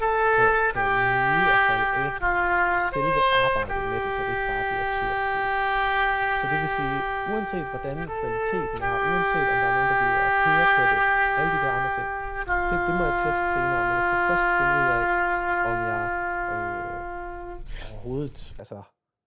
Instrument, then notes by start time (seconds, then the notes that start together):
oboe
0.00 A4
0.74 G4
2.20 F4
2.92 C5
3.68 G4
8.08 A4
8.79 G4
12.46 F4